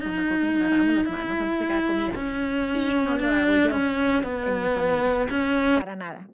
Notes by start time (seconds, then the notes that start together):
0.00 D#4
1.04 E4
2.15 C#4
3.19 D4
3.70 C#4
4.23 B3
5.30 C#4